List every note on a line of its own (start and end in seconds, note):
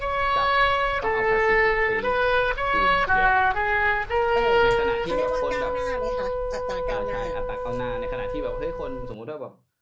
0.00 1.02 C#5
1.03 2.02 A4
2.02 2.53 B4
2.56 3.07 C#5
3.07 3.54 F#4
3.54 4.04 G#4
4.09 5.08 A#4
5.08 9.14 B4